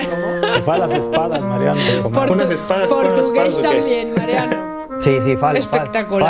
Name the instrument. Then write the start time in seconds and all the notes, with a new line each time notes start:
bassoon
0.00 F3
0.71 A#2
1.38 G3
2.11 G#3
2.79 A#3
3.49 D#3
4.19 D#4
4.88 C4
5.58 G#3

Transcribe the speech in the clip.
¿Cómo? Se fue a las espadas, Mariano. comer. Portu- Unas espadas, portugués también, Mariano. Sí, sí, falo, falo, Espectacular.